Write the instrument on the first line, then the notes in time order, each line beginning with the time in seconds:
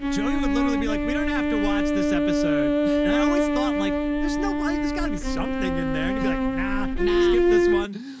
viola
0.00 C#4
0.86 D4
5.22 C4
6.98 F4